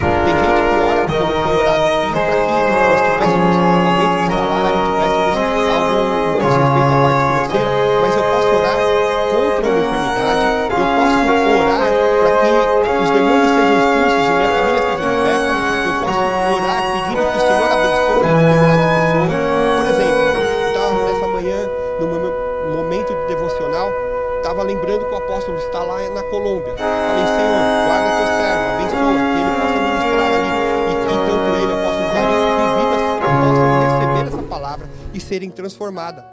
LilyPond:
<<
  \new Staff \with { instrumentName = "violin" } { \time 4/4 \tempo 4 = 56 ais'4 dis''4 c''4 cis''4 | dis''2 cis''4 dis''4~ | dis''4 fis''4 f''4 dis''4 | f''2 fis''4 ais''4 |
fis''4 gis''4 fis''2 | dis''1~ | dis''4 fis''2 f''4~ | f''4 dis''2 cis''4 | }
  \new Staff \with { instrumentName = "flute" } { \time 4/4 f'4 ais'4 gis'2 | ais'4 gis'2 c''4~ | c''4 ais'4 gis'8 ais'8 c''4 | cis''1 |
b'2 cis''8 b'8 ais'4 | b'1~ | b'4 gis'2. | ais'2 gis'2 | }
  \new Staff \with { instrumentName = "trombone" } { \time 4/4 d'4 dis'2 cis'4~ | cis'4 c'4 f'4 gis'4~ | gis'4 cis'8 dis'8 f'8 fis'8 gis'4~ | gis'2 cis'4 fis'4 |
dis'4 e'8 dis'8 cis'4 fis'4~ | fis'1~ | fis'4 dis'2 cis'4~ | cis'2 c'4 f'4 | }
  \new Staff \with { instrumentName = "double bass" } { \time 4/4 gis4 dis4 gis8 fis8 f4 | fis4 gis4 cis4 gis4~ | gis4 ais8 c'8 cis'4 gis4 | cis'4. b8 ais8 gis8 fis4 |
b4 e4 ais4 gis8 fis8 | b1~ | b4 c'2 cis'8 c'8 | ais8 gis8 fis4 gis4 cis4 | }
>>